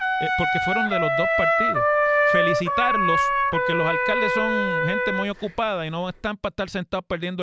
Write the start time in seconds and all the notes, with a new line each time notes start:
0.00 F#5
0.89 E5
1.74 D5
2.66 C#5
3.53 B4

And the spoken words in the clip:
eh, porque fueron de los dos partidos, felicitarlos porque los alcaldes son gente muy ocupada y no están para estar sentados perdiendo